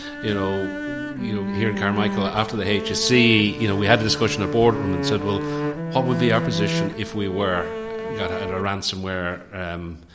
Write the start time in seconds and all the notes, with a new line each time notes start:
0.00 D4
1.17 G3
2.32 A3
3.46 D3
4.63 C#3
5.18 D3
5.75 E3
6.91 A3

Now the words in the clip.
You know, you know, here in Carmichael after the HSE, you know, we had a discussion at boardroom and said, well, what would be our position if we were got a, a ransomware um,